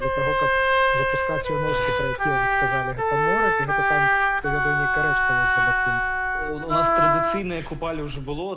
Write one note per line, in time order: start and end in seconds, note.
0.00 1.44 C5
1.44 2.18 B4
2.18 2.92 G4
2.97 3.67 A4
3.67 4.41 G4
4.43 6.65 F#4
6.68 7.42 E4